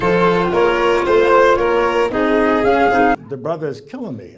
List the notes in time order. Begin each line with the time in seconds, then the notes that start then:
0.00 F3 F4 A4 C5
0.52 A#3 A#4 C#5
1.05 A3 C5
1.55 A#3 A#4 C#5
2.10 C4 D#4 G#4 D#5
2.63 C#4 F5
2.90 C4 D#4